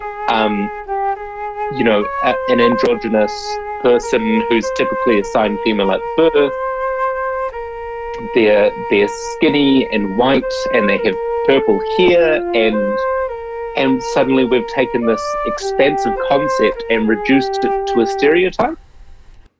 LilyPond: \new Staff \with { instrumentName = "flute" } { \time 4/4 \tempo 4 = 104 gis'4. g'8 gis'4. cis''8 | c''4 gis'2 ais'4 | c''4 ais'2 c''4~ | c''4 ais'2.~ |
ais'2 c''4 ais'4 | a'4 f'4 c''4 ais'4~ | ais'2 d''4 g'4 | c''4 ais'8 gis'8 g'2 | }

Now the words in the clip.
um, you know a, an androgynous person who's typically assigned female at birth. They're they're skinny and white, and they have purple hair, and and suddenly we've taken this expansive concept and reduced it to a stereotype.